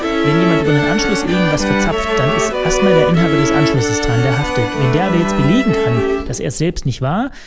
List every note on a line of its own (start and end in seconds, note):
0.00 0.65 C#4
0.00 0.62 E4
0.00 1.26 A4
0.00 0.64 E5
0.64 1.89 D4
0.64 0.95 D4
0.64 1.27 F#5
0.95 1.27 C#4
1.27 1.59 B3
1.27 1.57 D5
1.27 1.58 G5
1.57 1.89 G3
1.57 1.88 B4
1.57 1.92 F#5
1.89 2.51 A3
1.89 2.21 A4
1.89 2.51 C#5
1.89 2.53 E5
2.25 2.50 G4
2.50 3.13 B3
2.50 3.13 F#4
2.50 3.13 B4
2.50 3.14 D5
3.14 3.77 C#4
3.14 3.76 E4
3.14 4.39 A4
3.14 3.76 E5
3.76 5.63 D4
3.76 4.09 D4
3.76 5.01 F#5
4.09 4.40 C#4
4.39 4.72 B3
4.39 5.64 B4
4.72 5.02 A3
5.02 5.63 G3
5.02 6.27 E5
5.63 6.25 A3
5.63 6.28 C#4
5.63 5.94 A4
5.94 6.25 G4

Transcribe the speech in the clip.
wenn jemand über einen Anschluss irgendwas verzapft, dann ist erstmal der Inhaber des Anschlusses dran, der haftet. Wenn der aber jetzt belegen kann, dass er es selbst nicht war,